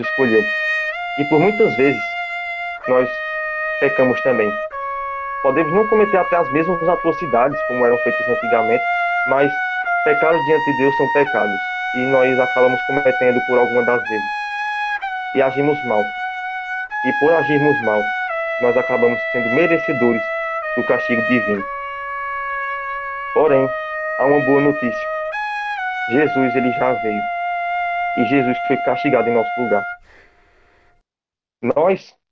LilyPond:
\new Staff \with { instrumentName = "trumpet" } { \time 4/4 \tempo 4 = 64 dis''4 f''2 dis''4~ | dis''4 cis''2. | dis''4 f''4 fis''8 f''8 ais''4 | fis''2. gis''4 |
fis''2 gis''4 fis''8 e''8~ | e''2 dis''4 cis''4~ | cis''4 dis''2 gis''8 fis''8 | f''1 | }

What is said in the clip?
escolheu. E por muitas vezes nós pecamos também. Podemos não cometer até as mesmas atrocidades como eram feitas antigamente, mas pecados diante de Deus são pecados e nós acabamos cometendo por alguma das vezes. E agimos mal. E por agirmos mal, nós acabamos sendo merecedores do castigo divino. Porém, há uma boa notícia. Jesus ele já veio. E Jesus foi castigado em nosso lugar. Nós